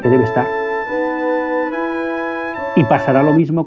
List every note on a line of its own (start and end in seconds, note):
0.00 0.85 C#4
0.00 0.86 E4
0.00 0.86 A4
0.00 1.71 A5
0.86 1.70 B3
0.86 1.72 D#4
0.86 2.55 B4
1.70 3.39 E4
1.70 2.56 E4
1.70 2.54 G#5
2.54 3.39 C#4
2.54 3.39 C#5
2.54 3.38 A5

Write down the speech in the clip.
que debe estar. Y pasará lo mismo